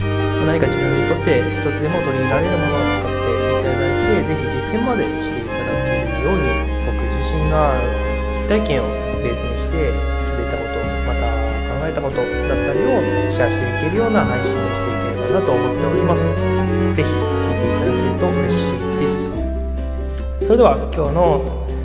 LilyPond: <<
  \new Staff \with { instrumentName = "violin" } { \time 4/4 \tempo 4 = 99 dis''4 f''4 g''4 gis''4 | g''8 f''8 dis''4 f''4 g''4~ | g''4 gis''4 g''4 gis''4~ | gis''2 dis''2 |
f''1 | fis''8 gis''8 a''4 gis''4 fis''4 | e''4 dis''4 cis''2 | dis''2 cis''8 b'8 a'4 | }
  \new Staff \with { instrumentName = "violin" } { \time 4/4 ais'2. c''4 | d''4 c''4 ais'2~ | ais'4 c''4 cis''4 c''4~ | c''1 |
cis''1 | b'2. cis''4~ | cis''4 b'2 ais'8 gis'8 | fis'4 b'8 ais'8 gis'4 fis'4 | }
  \new Staff \with { instrumentName = "viola" } { \time 4/4 g'4 f'4 dis'2 | d'4 g'4 f'4 dis'4~ | dis'1~ | dis'2 gis'2~ |
gis'1 | fis'2 e'4 cis'4~ | cis'4 fis'4 gis'4 fis'8 e'8 | dis'8 cis'8 b4 cis'2 | }
  \new Staff \with { instrumentName = "cello" } { \time 4/4 dis'4 d'4 dis'8 d'8 c'4 | b4 c'4 d'4 dis'4~ | dis'4 c'4 ais4 gis4~ | gis1 |
cis'1 | d'4 dis'4 e'4 ais4~ | ais4 b4 e4 fis4 | b8 ais8 gis8 fis8 f4 fis4 | }
>>